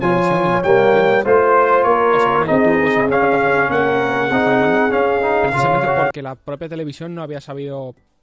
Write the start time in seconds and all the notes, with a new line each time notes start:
0.00 F3 F4 C#5 G#5
0.63 G3 A#3 G5
1.24 A3 F4 C5
1.83 A#3 A#4 C#5
2.46 C4 D#4 G#4 D#5
3.08 C#4 F5
3.69 A#3 A#4 F#5
4.30 C4 D#4 G#4
4.90 C#4 F5
5.21 D#4
5.53 C#3 F4 C#5
5.86 F#4